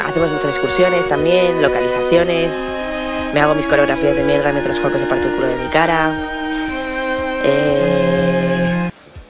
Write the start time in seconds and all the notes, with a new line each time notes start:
0.00 A#3 F#4 C#5 F#5
1.10 B3 B4 D#5
2.23 C4 D#5 G#5
2.81 D#4
3.34 C#4 E4 C#5
3.94 B4
4.43 D4 F4 A#4
5.57 D#4 G5
6.67 C4 C5
7.78 F3 G#5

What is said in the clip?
hacemos muchas excursiones también, localizaciones. Me hago mis coreografías de mierda mientras Juanco se parte el culo de mi cara. Eh,